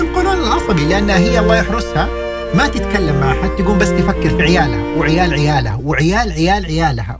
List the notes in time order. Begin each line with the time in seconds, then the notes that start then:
0.00 A#2 D4 F4 A#4
0.53 D3
1.09 F3 A3 C5
1.64 A#3 D5
2.46 A3
2.74 G3 G4
3.01 F3
3.28 D#3 C5
3.57 F3 F4
3.85 G3
4.13 F2 A3 D#4
4.37 D4 A#4
4.64 A#2 F3